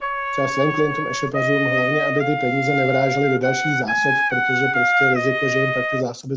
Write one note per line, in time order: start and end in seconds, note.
0.00 1.33 C#5
1.33 2.20 D#5
2.20 3.41 F5
3.42 3.86 F#5
3.86 4.30 G#5
4.30 4.74 F#5
4.74 5.15 F5
5.15 6.03 D#5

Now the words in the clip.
třeba svým klientům e-shopařům hlavně, aby ty peníze nevrážely do dalších zásob, protože prostě riziko, že jim pak ty zásoby